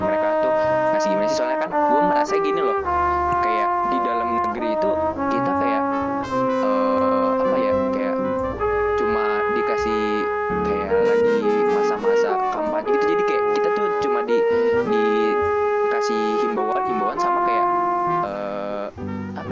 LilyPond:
\new Staff \with { instrumentName = "trombone" } { \time 4/4 \tempo 4 = 105 dis'2. d'4 | g'4 f'2. | dis'4 cis'2 c'4~ | c'2. gis'4~ |
gis'2. ais'4 | gis'4 ais'8 fis'8 dis'8 gis'4.~ | gis'4 ais'4 gis'2~ | gis'4 fis'4 f'2 | }